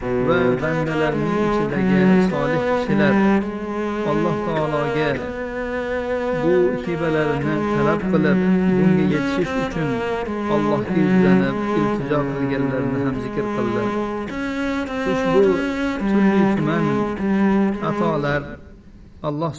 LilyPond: \new Staff \with { instrumentName = "cello" } { \time 4/4 \tempo 4 = 105 b,4 b8 ais8 gis4 fis4 | b4 g4 gis2 | ais4 b2. | ais4 gis4 fis2 |
cis'8 c'8 ais4 gis4 fis4 | gis4 cis2 gis4~ | gis4 cis'4 c'4 cis'4 | g4 gis4 g4 gis4 | }